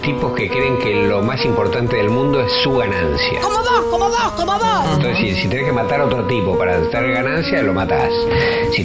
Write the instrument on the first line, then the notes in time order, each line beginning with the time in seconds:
bassoon
0.00 B2
0.47 B3
0.91 A#3
1.15 G#3
1.37 A#3
1.84 B3
3.67 A#3
4.17 G#3
4.61 F#3
5.57 B3
6.50 A#3
6.92 C4
7.41 C#4
7.86 A#3